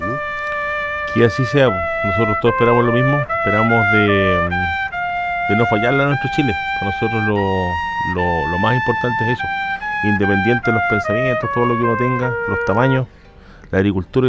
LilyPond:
\new Staff \with { instrumentName = "trumpet" } { \time 4/4 \tempo 4 = 147 d''1 | e''2 c''4 d''4 | e''4 f''4 d''4 g''4 | f''2. g''4~ |
g''2 ais''2 | a''2. g''4 | gis''4 g''4 f''4 dis''4 | cis''4 c''4 ais'2 | }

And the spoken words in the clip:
¿no? Que así sea. Nosotros todos esperamos lo mismo. Esperamos de mm, de no fallarle a nuestro Chile. Para nosotros lo, lo, más importante es eso, independiente de los pensamientos, todo lo que uno tenga, los tamaños, la agricultura